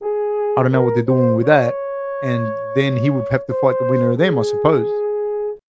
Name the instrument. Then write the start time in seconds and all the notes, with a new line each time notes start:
horn
0.01 G#4
0.71 A#4
1.06 C5
1.40 C#5
3.49 C5
4.16 G#4